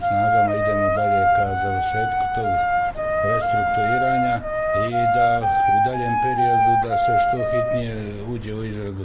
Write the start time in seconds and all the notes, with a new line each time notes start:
0.00 F5
0.47 D#5
0.96 F5
1.44 F#5
2.42 F5
2.95 D#5
3.41 F5
4.40 D#5
4.91 F5
5.41 G5
5.92 G#5
6.36 G5
6.89 F5
7.36 D#5